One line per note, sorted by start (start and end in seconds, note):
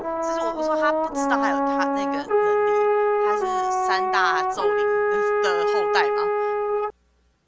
0.00 0.55 E4
0.55 1.11 D#4
1.11 2.26 C#4
2.29 3.40 G#4
3.40 4.56 F#4
4.60 6.90 G#4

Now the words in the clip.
就是我我说他不知道他有他那个能力，他是三大咒灵的后代吗？